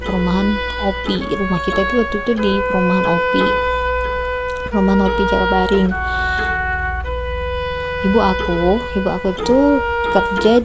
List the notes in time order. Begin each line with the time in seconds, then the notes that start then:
0.01 B4
1.20 C#5
2.37 B4
4.71 A#4
5.89 F#4
7.04 B4
9.42 A#4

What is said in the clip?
perumahan Opi. Rumah kita itu waktu itu di perumahan Opi. Perumahan Opi Jakabaring ibu aku ibu aku itu kerja